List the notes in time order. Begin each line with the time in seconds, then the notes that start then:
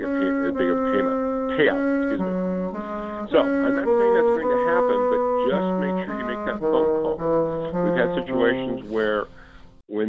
0.00 C#4
0.53 C4
1.64 C#4
2.18 F#3
2.71 G#3
3.30 C#4
3.84 A#3
4.40 B3
5.50 F#3
6.07 G#3
6.59 D#3
7.17 E3
7.71 F3
8.25 C3